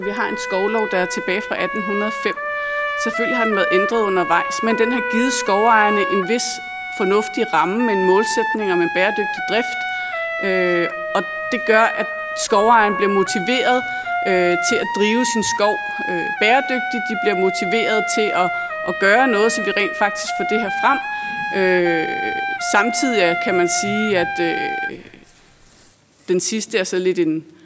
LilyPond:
\new Staff \with { instrumentName = "trumpet" } { \time 4/4 \tempo 4 = 77 b'2 cis''4 d''4 | e''8 d''8 cis''4 b'4 cis''4 | fis''2 a''4 gis''4 | fis''4 e''4 dis''2 |
cis''4 fis''4 f''4 ais''4 | gis''4 fis''4 f''2 | dis''2 f''8 g''8 gis''4 | g''4 f''2 g''4 | }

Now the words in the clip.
Vi har en skovlov, der er tilbage fra 1805. Selvfølgelig har den været ændret undervejs, men den har givet skovejerne en vis fornuftig ramme med en målsætning om en bæredygtig drift. Øh, og det gør, at skovejeren bliver motiveret øh, til at drive sin skov øh, bæredygtigt. De bliver motiveret til at, at gøre noget, så vi rent faktisk får det her frem. Øh, samtidig kan man sige, at øh, den sidste er så lidt en,